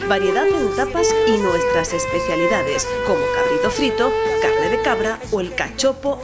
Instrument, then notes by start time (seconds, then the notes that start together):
violin
0.00 G4
0.95 A4
1.39 B4
1.89 C5
2.83 B4
3.74 A4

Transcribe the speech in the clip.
Variedad en tapas y nuestras especialidades, como cabrito frito, carne de cabra o el cachopo